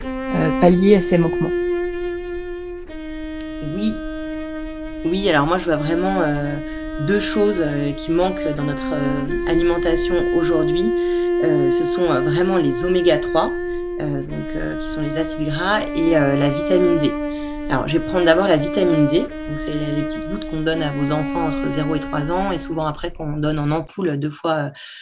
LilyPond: \new Staff \with { instrumentName = "viola" } { \time 4/4 \tempo 4 = 84 c'4 f'2. | dis'1 | d'4 dis'2~ dis'8 d'8 | c'4 f'2.~ |
f'1 | dis'2 d'2~ | d'4 dis'4 d'4 dis'4~ | dis'4 cis'2. | }